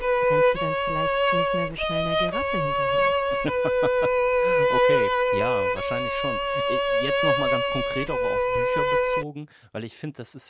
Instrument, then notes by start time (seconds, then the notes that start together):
violin
0.00 B4
0.55 C#5
1.78 D#5
2.31 C#5
3.46 B4
5.76 C#5
8.07 B4